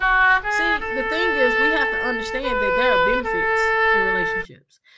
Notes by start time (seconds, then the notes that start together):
0.00 F#4
0.43 G#4
0.80 A4
2.43 B4
3.23 A4